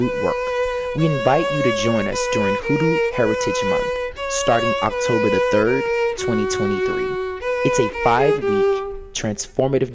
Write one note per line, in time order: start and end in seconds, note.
0.00 0.98 B4
0.98 2.11 C#5
2.11 2.61 B4
2.62 3.11 A#4
3.11 4.12 B4
4.16 4.89 C#5
4.89 5.65 B4
5.65 6.15 A#4
6.17 7.40 F#4
7.40 7.91 B4
7.93 8.18 A#4
8.18 8.41 G#4
8.41 8.91 G4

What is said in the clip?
root work, we invite you to join us during Hoodoo Heritage Month, starting October the 3rd, 2023. It's a five week transformative